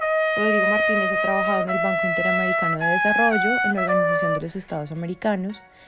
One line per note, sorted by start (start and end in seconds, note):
0.00 1.67 D#5
1.67 2.78 E5
2.79 3.31 G#5
3.31 3.72 F#5
3.76 3.88 E5
3.88 4.43 D5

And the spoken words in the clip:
Rodrigo Martínez ha trabajado en el Banco Interamericano de Desarrollo, en la Organización de los Estados Americanos,